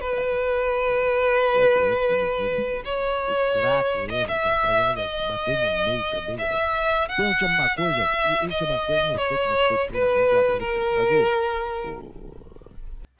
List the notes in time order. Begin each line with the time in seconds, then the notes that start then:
0.00 B4
2.85 C#5
4.09 D#5
4.28 E5
4.95 D#5
6.38 E5
7.08 F#5
7.76 E5
8.50 D#5
9.17 C#5
9.93 B4
10.59 A#4